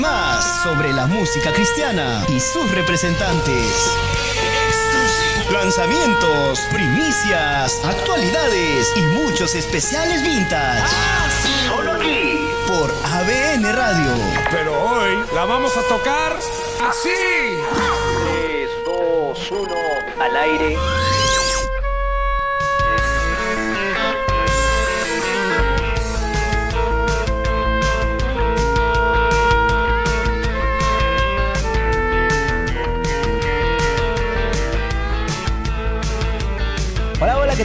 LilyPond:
\new Staff \with { instrumentName = "oboe" } { \time 4/4 \tempo 4 = 55 f'4 ais'4 c''4 ais'4 | a'4 ais'4 gis'4 ais'4~ | ais'4 gis'2 ais'4 | gis'8 fis'8 gis'8 ais'8 b'4 ais'4~ |
ais'2 gis'8 ais'8 c''4 | cis''2 c''4 ais'4 | gis'8 ais'8 c''4 ais'2 | c''4 a'4 ais'2 | }